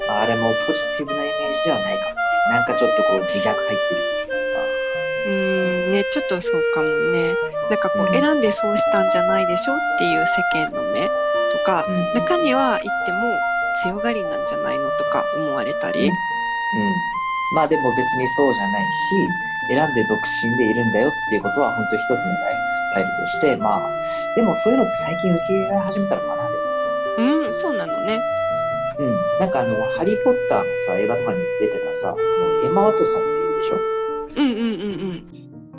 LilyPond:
\new Staff \with { instrumentName = "clarinet" } { \time 4/4 \tempo 4 = 56 d''4 dis''4 f''8 dis''8 d''4 | c''2 ais'4 d''4 | e''4 f''4 d''4 dis''4 | f''4 d''2 ais''4 |
c'''8 a''8 ais''4 a''2 | f''2 e''2 | d''2 e''4 d''8 c''8 | b'2 a'2 | }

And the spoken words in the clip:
まああれもポジティブなイメージではないかもね。なんかちょっとこう自虐入ってるっていうか。うんねちょっとそうかもねなんかこうんう選んでそうしたんじゃないでしょっていう世間の目とか、うん中には言っても強がりなんじゃないのとか思われたり、うん。まあでも別にそうじゃないし、選んで独身でいるんだよっていうことは本当一つのライフスタイルとして、まあ、でもそういうのって最近受け入れ始めたのかな、でも。うんそうなのねうん。なんかあの、ハリー・ポッターのさ、映画とかにも出てたさ、あの、エマ・ワトソンっているでしょ？うんうんうんうん